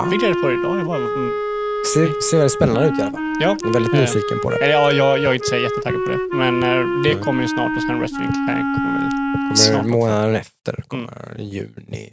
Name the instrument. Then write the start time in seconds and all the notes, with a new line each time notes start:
clarinet
0.00 F4
0.89 G#4
2.69 C#4
3.13 D#4
3.60 F4
4.06 G#4
4.46 A#4
5.39 G#4
5.85 F#4
6.28 F4
7.19 D#4
8.10 C#4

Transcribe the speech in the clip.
ja. Fick reda på det idag. Jag bara, mm. Ser, ser väldigt spännande ut i alla fall. Ja. Jag är väldigt Eh. nyfiken på det. Eller, ja, jag, jag är inte så jättetaggad på det. Men eh, det Nej. kommer ju snart och sen Resident Clank kommer väl. kommer snart också. månaden efter, kommer i juni.